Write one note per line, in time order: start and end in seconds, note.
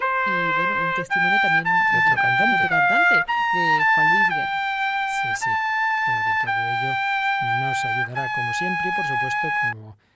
0.00 1.07 C5
1.09 1.63 G5
1.64 2.16 A5
2.16 2.70 G5
2.70 3.24 F5
3.27 3.79 A#5
3.79 4.29 A5
4.29 5.38 G5
5.40 6.46 A5
6.46 8.08 G5
8.14 9.73 G#5